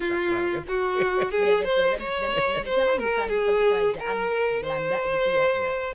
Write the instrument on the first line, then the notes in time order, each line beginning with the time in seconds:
violin
0.00 F4
0.67 F#4
1.31 G#4
1.64 C5
1.99 C#5
2.65 C5
2.98 A#4
3.28 G#4
3.99 A#4
4.62 C5